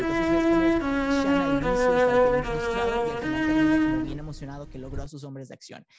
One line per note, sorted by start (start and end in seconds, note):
0.00 0.81 E4
0.81 1.62 C#4
1.62 2.43 B3
2.43 3.22 A#3
3.22 4.03 D#4